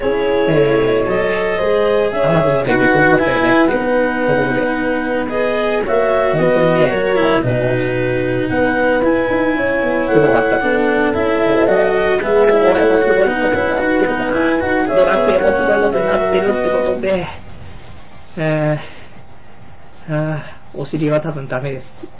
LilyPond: <<
  \new Staff \with { instrumentName = "clarinet" } { \time 4/4 \tempo 4 = 113 cis''2 dis''2 | e''4 fis''4 gis''4 fis''4~ | fis''2 dis''4 e''4 | dis''4 cis''4 b'2 |
fis''4 gis''2 fis''4~ | fis''4 e''4 dis''4 e''4 | fis''2. gis''8 fis''8 | e''4 fis''4 e''4 dis''4 | }
  \new Staff \with { instrumentName = "horn" } { \time 4/4 gis'4 cis''2 c''4 | cis''4 b'2.~ | b'2. cis''4 | b'4 ais'4 fis'2 |
b'2 cis''2 | a'2. gis'4 | cis''4 b'2. | cis''2 b'8 ais'8 b'4 | }
  \new Staff \with { instrumentName = "cello" } { \time 4/4 e'2 a'4 gis'4~ | gis'4 fis'4 e'4 dis'4~ | dis'2 gis'4 fis'4~ | fis'4. e'8 dis'2~ |
dis'4 e'2. | d'4 e'4 fis'4 b8 e'8~ | e'8 fis'8 dis'8 e'8 fis'8 dis'8 e'8 fis'8 | gis'4 cis'4 fis'2 | }
  \new Staff \with { instrumentName = "tuba" } { \time 4/4 cis'4 a4 fis4 gis4 | cis'4 dis'4 e'4 b4~ | b2. ais4 | b4 fis4 b,2 |
b4 e'8 dis'8 cis'8 b8 a4 | b4 cis'4 fis4 gis4 | a4 b8 cis'8 dis'8 b8 e'8 dis'8 | cis'8 b8 ais8 gis8 fis4 b4 | }
>>